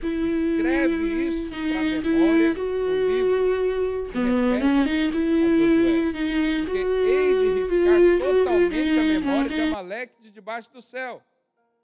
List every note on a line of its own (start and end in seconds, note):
0.03 1.51 E4
1.51 2.03 D#4
2.04 2.55 E4
2.56 4.10 F#4
4.14 4.60 B3
4.60 4.85 C#4
4.85 5.11 D#4
5.13 6.14 E4
6.14 6.65 D#4
6.67 7.69 F#4
7.69 8.20 F4
8.21 8.47 F#4
8.47 8.70 F4
8.70 9.22 D#4
9.22 9.48 C#4
9.49 9.74 D#4